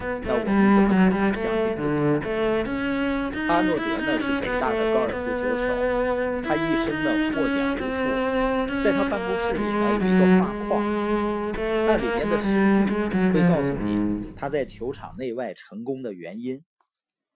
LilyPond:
\new Staff \with { instrumentName = "cello" } { \time 4/4 \tempo 4 = 135 b8 a8 g4 fis8 g8 a4 | d4 a4 cis'4. dis'8~ | dis'8 e'8 dis'8 cis'8 b8 a4 b8~ | b2~ b8 e'4 dis'8~ |
dis'8 cis'4 c'2 cis'8~ | cis'8 ais4 gis4 fis4 gis8~ | gis2 a4 ais8 gis8 | g4 gis8 fis8 f8 cis8 gis,4 | }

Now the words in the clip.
那我们怎么可能相信自己呢？阿诺德呢是伟大的高尔夫球手，他一生呢获奖无数。在他办公室里呢，有一个画框，那里面的诗句会告诉你他在球场内外成功的原因。